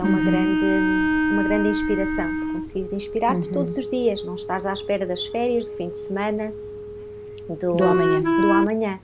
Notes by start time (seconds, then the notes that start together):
0.01 D#4
2.65 G#4
7.78 F#4
8.22 E4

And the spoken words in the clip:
é uma, uhum. grande, uma grande inspiração. Tu conseguires inspirar-te uhum. todos os dias, não estás à espera das férias, do fim de semana, do, do amanhã. Do amanhã.